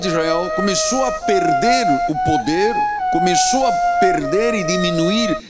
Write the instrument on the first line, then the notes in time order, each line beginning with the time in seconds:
flute
0.00 D#5
1.20 F5
2.12 F#5
2.43 G#5
2.98 F#5
3.59 F5
4.19 D#5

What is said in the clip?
de Israel, começou a perder o poder, começou a perder e diminuir